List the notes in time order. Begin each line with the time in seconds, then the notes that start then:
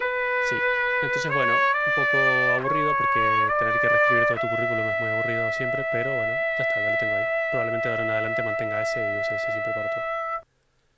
0.00 B4
1.30 C#5
1.73 D5
2.63 C#5
3.48 D5
4.36 E5